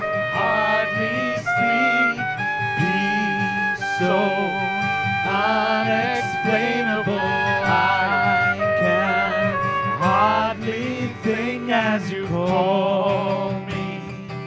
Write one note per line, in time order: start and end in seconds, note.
0.00 1.43 D#5
1.45 2.16 F5
2.16 2.37 F#5
2.37 3.80 G#5
3.80 7.13 G5
7.16 7.61 G#5
7.61 8.09 F#5
8.10 8.57 F5
8.58 9.06 D#5
9.06 9.30 F5
9.30 9.52 D#5
9.52 9.99 C#5
9.99 10.47 C5